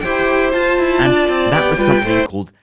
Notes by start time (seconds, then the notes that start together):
0.00 E4 G4 C5 G5
0.52 F4 A5
0.78 E4
1.03 D4 D5
1.28 C4
1.51 B3 G4 G5
1.77 G3 F4 B4
2.03 A3 E4 C5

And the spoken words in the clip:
listener and that was something called